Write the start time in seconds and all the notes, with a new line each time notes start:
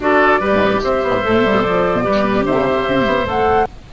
0.00 D4 F#4 A4 D5
0.39 G3 G4 B4
0.83 C4 C5 E5
1.02 B3
1.22 A3 A4
1.44 G3
1.62 F3 D5
2.02 G3 G4 B4
2.45 C3 C5 E5
2.86 C4
3.06 B3
3.25 A3 A4 F#5